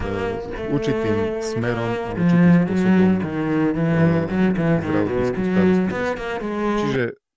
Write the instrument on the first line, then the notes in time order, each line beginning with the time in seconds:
cello
0.00 A#3
0.57 A3
1.62 A#3
2.16 F3
2.66 F#3
3.22 D#3
3.74 E3
4.28 F#3
4.57 E3
4.82 D#3
5.06 B2
5.36 F#3
5.91 B3
6.17 A#3
6.40 G#3